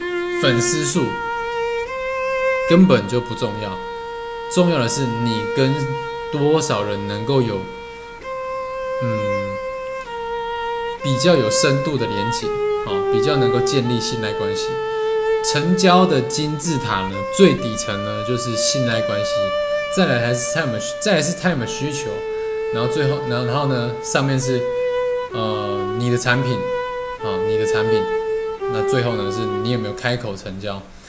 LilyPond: \new Staff \with { instrumentName = "violin" } { \time 4/4 \tempo 4 = 64 f'4 ais'4 c''4 ais'4~ | ais'1~ | ais'8. c''2 ais'4 c''16~ | c''8. ais'8 gis'8 g'4 a'4~ a'16~ |
a'4.~ a'16 ais'8 c''8 d''4~ d''16~ | d''2. a'4~ | a'2 b'4 fis'4 | b'4 a'4. g'8 fis'4 | }